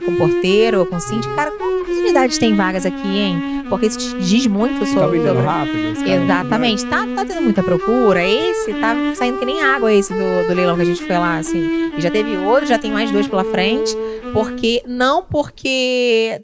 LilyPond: \new Staff \with { instrumentName = "viola" } { \time 4/4 \tempo 4 = 131 f'4 fis'4 gis'4. fis'8 | f'4 dis'4 cis'2 | b2 cis'4 ais4 | dis'4 cis'4 b2 |
e'8 fis'8 g'4 a'4 d'4 | g'2 a'4 g'8 f'8 | dis'4 e'4 d'2 | cis'4 a2 b4 | }